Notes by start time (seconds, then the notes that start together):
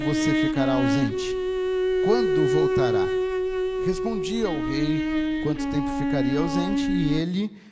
0.00 D#4
0.54 C#4
1.09 F#4
4.44 D#4
5.56 C#4